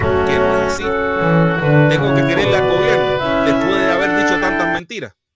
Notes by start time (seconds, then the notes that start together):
0.00 F#3 A3 C#4 F#4
0.79 C#4 F#4 A4
1.20 E3
1.60 D3 D4 B4
1.97 C#3 E4
2.04 C#5
2.41 B2 F#4 B4 D5
2.80 B3
3.19 C#4 E4 E5
3.59 A4
3.99 D4 F#5
4.39 E4 G5